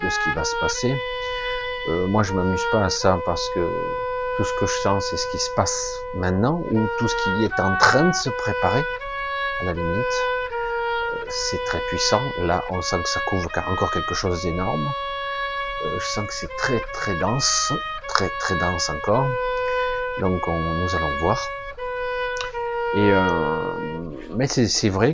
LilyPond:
\new Staff \with { instrumentName = "oboe" } { \time 4/4 \tempo 4 = 80 gis'8 ais'8 b'2 ais'4 | b'1~ | b'4 ais'4 fis'4 b'4 | cis''4 b'4 ais'4 b'4~ |
b'4 cis''4 dis''4 cis''4~ | cis''2 c''8 cis''8 dis''4 | cis''4. b'4. cis''4~ | cis''4 b'4 ais'2 | }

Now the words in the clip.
de ce qui va se passer. Euh, moi, je m'amuse pas à ça parce que tout ce que je sens, c'est ce qui se passe maintenant ou tout ce qui est en train de se préparer, à la limite. Euh, c'est très puissant. Là, on sent que ça couvre encore quelque chose d'énorme. Euh, je sens que c'est très très dense, très très dense encore. Donc, on, nous allons voir. Et euh, mais c'est vrai